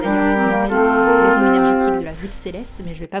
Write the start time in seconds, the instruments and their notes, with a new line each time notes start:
0.00 bassoon G3, clarinet D4, oboe G4, flute A#4
0.35 clarinet C4
0.50 clarinet A#3
0.68 bassoon A3, clarinet C4, oboe F4, flute A4
1.04 bassoon A#3
1.36 bassoon C4, flute G4